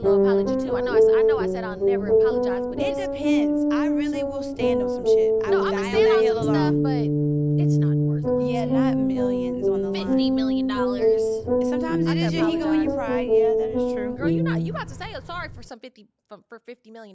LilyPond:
\new Staff \with { instrumentName = "tuba" } { \time 4/4 \tempo 4 = 131 g4 c'8 b8 a4 fis4 | g8 a8 b4 cis'4 d'4~ | d'4 cis'4 b4 a4 | g4 a4 d2~ |
d2 b4 c'4 | b4 g4 c'4. b8 | a4 b4 e4 e'8 dis'8 | cis'8 b8 a4 b4 e4 | }